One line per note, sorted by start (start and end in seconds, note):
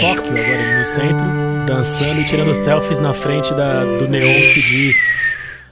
0.00 0.91 D4
0.00 2.73 D4
0.00 2.28 A4
0.00 2.28 F#5
0.93 2.28 D3
2.28 3.18 G3
2.28 3.18 B4
2.28 3.19 D5
2.73 3.64 G4
3.18 3.63 C4
3.18 3.64 C5
3.18 3.63 E5
3.63 4.11 G3
3.63 4.09 F4
3.63 4.09 B4
3.63 4.08 D5
4.08 4.57 C3
4.08 4.54 E4
4.08 4.56 G4
4.08 4.53 C5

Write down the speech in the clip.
Tóquio agora, ali no centro, dançando e tirando selfies na frente da, do neon que diz